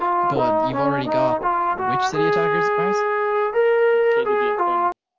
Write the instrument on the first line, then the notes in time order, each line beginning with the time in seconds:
trombone
0.00 F4
0.38 D#4
0.72 C#4
1.05 D#4
1.42 F4
1.77 F#4
2.13 G#4
3.53 A#4
4.24 G#4
4.58 F4